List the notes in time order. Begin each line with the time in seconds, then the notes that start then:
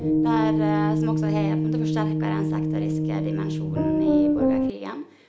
0.00 D#3
3.76 D#4
4.05 D4
4.39 C4